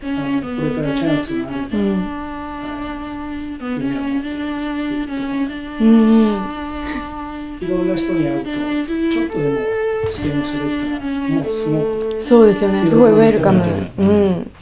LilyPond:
\new Staff \with { instrumentName = "viola" } { \time 4/4 \tempo 4 = 142 cis'4 b4 cis'8 d'8 e'8 cis'8 | d'1~ | d'8 b8 cis'4 d'2 | cis'4 d'2.~ |
d'2 e'2 | d'4 e'4 a'2 | d'2 cis'4 a4~ | a4 d'2. | }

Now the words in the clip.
あのこれからチャンスがあれば、うん。えー夢を持っているとこなんで。うんうん。いろんな人に会うとちょっとでもスペイン語喋ったらもうすごく。そうですよね。すごいウェルカム。ううん。